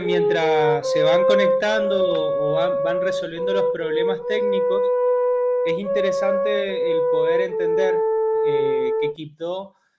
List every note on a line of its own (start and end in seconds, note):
0.00 0.39 G#4
0.39 0.80 A#4
0.81 1.64 C5
1.64 3.31 C#5
3.34 3.76 B4
3.78 4.18 A#4
4.18 5.83 B4
5.83 6.66 C#5
6.67 7.48 B4
7.48 9.15 A4